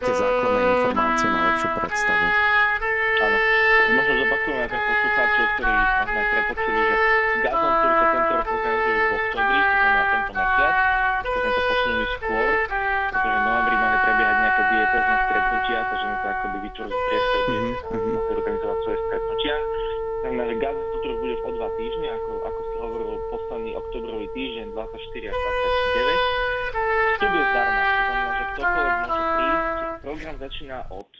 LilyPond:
\new Staff \with { instrumentName = "oboe" } { \time 4/4 \tempo 4 = 64 b4 e'4 gis'4 a'4~ | a'4 gis'4 fis'8 gis'8 a'4 | e'4 a'4 g'4 fis'4 | b'4 a'8 g'8 fis'2~ |
fis'2 b'4 a'4~ | a'1~ | a'2. b'4~ | b'8 a'8 g'4. f'8 e'4 | }